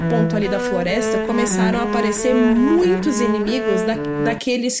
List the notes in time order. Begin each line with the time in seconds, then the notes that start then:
0.00 E3
0.43 B3
0.88 A3
1.28 G#3
1.50 F#3
1.75 G#3
2.17 A3
2.56 G#3
2.84 F#3
3.02 G#3
3.49 A3
3.94 D3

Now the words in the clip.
ponto ali da floresta, começaram a aparecer muitos inimigos da, daqueles